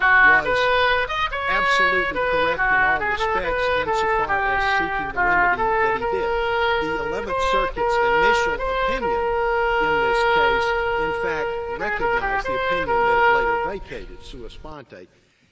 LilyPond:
\new Staff \with { instrumentName = "oboe" } { \time 4/4 \tempo 4 = 140 fis'4 b'4. dis''8 cis''4~ | cis''4 b'4 fis'4 gis'8 a'8 | b'4 a'4 g'2 | f'4 a'4 ais'2~ |
ais'4 c''4 ais'2 | c''4 ais'2.~ | ais'2.~ ais'8 gis'8 | ais'8 g'8 c''4 ais'2 | }